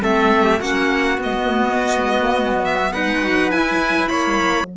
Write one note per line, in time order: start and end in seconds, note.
0.00 0.60 A3
0.00 0.58 C4
0.00 0.44 A4
0.00 0.61 E5
0.44 0.58 G4
0.59 1.17 A#3
0.59 1.18 C#4
0.59 2.92 F#4
0.59 1.19 F#5
1.17 2.92 B3
1.17 3.21 B3
1.17 2.64 D#5
2.64 2.92 E5
2.92 3.52 D#4
2.92 4.09 B4
2.92 3.50 F#5
3.21 3.50 F#4
3.50 4.64 E4
3.50 4.09 E4
3.50 4.08 G#5
4.08 4.64 A#3
4.08 4.64 C#5
4.08 4.64 B5